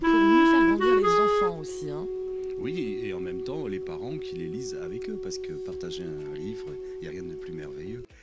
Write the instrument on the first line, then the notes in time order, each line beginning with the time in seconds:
clarinet
0.02 E4
0.78 F#4
1.01 G#4
1.51 F#4